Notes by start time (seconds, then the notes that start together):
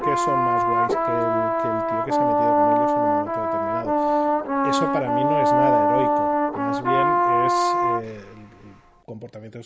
0.00 F4
0.91 E4
2.07 D4
3.25 E4
3.85 D4
4.45 C#4
5.04 D4
6.56 C#4
6.84 F4